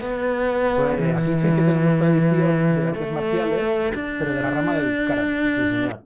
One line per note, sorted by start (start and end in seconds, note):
0.00 0.98 B3
0.98 2.94 E3
2.94 3.93 A3
3.94 5.91 D4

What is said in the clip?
Porque pues. aquí sí en- que tenemos tradición de artes marciales, pero de la rama del karate, Sí, señor.